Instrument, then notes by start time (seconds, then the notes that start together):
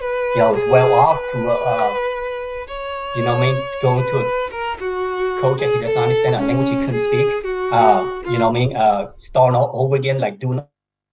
violin
0.00 B4
0.54 G#4
1.07 B4
2.67 C#5
3.97 B4
4.51 A#4
4.80 F#4
5.58 G#4
5.85 A4
6.38 C#4
6.91 G#4
7.43 F#4
8.24 F4